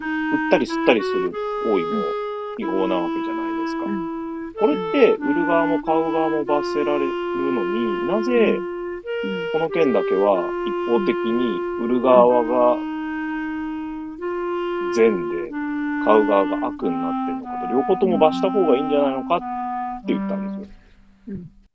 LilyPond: \new Staff \with { instrumentName = "clarinet" } { \time 4/4 \tempo 4 = 93 dis'4 e'8 fis'8 gis'2 | e'2. a'4 | d'4 e'4 f'2~ | f'2 ais'4 g'4 |
f'2. dis'4~ | dis'2 f'2 | d'2 c'4 b4 | c'2 b4 g4 | }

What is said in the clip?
売ったり吸ったりする行為も違法なわけじゃないですか。うんこれって売る側も買う側も罰せられるのになぜうん。この件だけは一方的に売る側が善で買う側が悪になってるのかと、両方とも罰した方がいいんじゃないのかって言ったんですよ。うん。